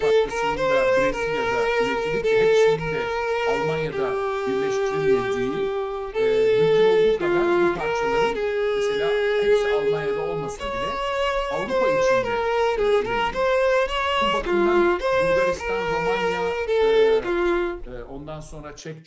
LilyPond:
\new Staff \with { instrumentName = "violin" } { \time 4/4 \tempo 4 = 108 a'8 ais'8 c''4 ais'2 | a'4 ais'2 g'4~ | g'2. a'4~ | a'4 f'4 ais'4 gis'4~ |
gis'2. cis''4~ | cis''4 c''4 ais'4 gis'8 ais'8 | c''4 cis''4 f'4 c''4 | ais'2 a'4 f'4 | }